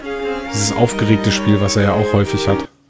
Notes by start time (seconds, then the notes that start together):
0.00 C#4 G#4 F5
0.22 C4
0.46 A#3 A#4
0.66 G#3
0.89 G3 D#4 D#5
1.35 C#5
1.76 G#3 G#4 C5
2.22 D#3 G4 A#4
2.44 C#4